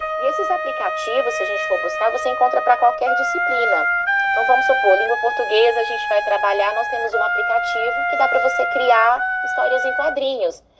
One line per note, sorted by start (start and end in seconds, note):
0.00 3.02 D#5
3.05 4.06 F5
4.06 5.07 G5
5.07 7.10 G#5
7.11 9.14 F5
9.16 10.17 F#5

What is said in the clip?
E esses aplicativos, se a gente for buscar, você encontra para qualquer disciplina. Então, vamos supor, língua portuguesa, a gente vai trabalhar, nós temos um aplicativo que dá para você criar histórias em quadrinhos.